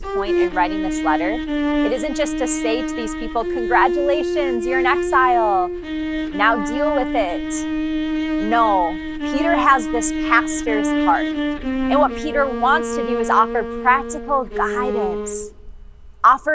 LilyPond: \new Staff \with { instrumentName = "viola" } { \time 4/4 \tempo 4 = 124 g'8 f'8 dis'2 d'4 | dis'2. f'4~ | f'1 | dis'4 d'2 dis'4~ |
dis'2. d'4 | dis'2 d'4 dis'8 d'8 | c'4 ais2.~ | ais2 gis2 | }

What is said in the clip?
point in writing this letter it isn't just to say to these people, Congratulations, you're in exile. Now deal with it. No, Peter has this pastor's heart. And what Peter wants to do is offer practical guidance, offer